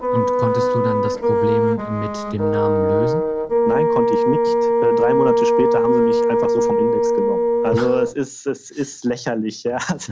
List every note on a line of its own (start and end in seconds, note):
0.00 1.15 B3
1.21 1.76 A#3
1.76 2.34 G#3
2.37 3.48 D#3
3.48 8.10 A#3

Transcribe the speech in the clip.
Und konntest du dann das Problem mit dem Namen lösen? Nein, konnte ich nicht. Äh, drei Monate später haben sie mich einfach so vom Index genommen. Also es ist, es ist lächerlich, ja.